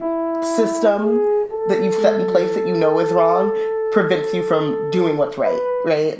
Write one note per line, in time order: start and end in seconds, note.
0.00 0.96 E4
0.99 1.48 G#4
1.49 5.42 A4
5.42 5.91 B4